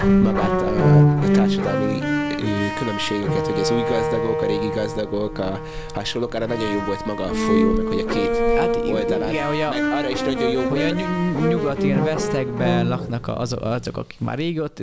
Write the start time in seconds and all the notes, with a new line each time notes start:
0.00 G3
0.39 F#3
0.79 D3
1.21 G3
1.65 C4
2.01 D4
2.43 D#4
3.26 D#3
6.49 D#4
7.28 A3
8.12 A#3
9.30 D#4
9.72 D4
10.15 C4
10.35 A#3
10.54 C4
10.75 D4
10.94 D#4
11.38 A#3
11.56 G#3
11.76 G3
11.95 D#3
12.18 G#3
12.57 F3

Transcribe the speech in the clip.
magát a, társadalmi különbségeket, hogy az új gazdagok, a régi gazdagok, a hasonlók, arra nagyon jó volt maga a folyó, meg hogy a két hát, oldalán. Igen, hogy a, meg arra is nagyon jó hogy volt. a nyugat ilyen vesztekben laknak azok, azok akik már régi,